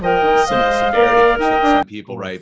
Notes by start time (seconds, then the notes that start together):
0.00 F3 A#4 D#5 G5
0.21 D#3
0.46 G#3 C5 F5
0.93 A#3 A#4 D5
1.38 D#4 D#5 G5
1.61 D4